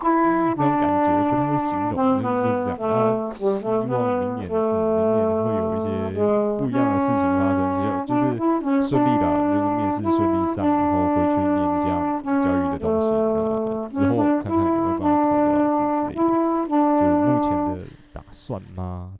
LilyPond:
\new Staff \with { instrumentName = "saxophone" } { \time 4/4 \tempo 4 = 108 e'4 d'2~ d'8 c'8 | b4 a4 g8 a8 b4 | a2. gis4 | cis'2~ cis'8 d'8 e'8 cis'8 |
d'2 e'4 d'4~ | d'2 cis'4 a4~ | a4 cis'8 d'8 e'4 d'4~ | d'4 e'4 d'2 | }